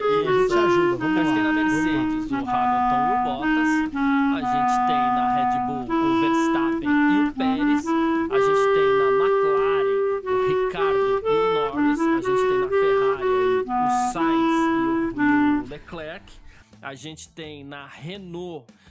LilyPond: \new Staff \with { instrumentName = "clarinet" } { \time 4/4 \tempo 4 = 123 gis'8 fis'8 f'4 dis'2~ | dis'8. cis'16 b2 dis'4 | cis'4 b2. | e'2 d'4 c'8 d'8 |
e'4 g'2.~ | g'4 fis'4 g'4 a'4 | d'8 e'8 fis'4 g'4 fis'4 | b4 e'2 d'4 | }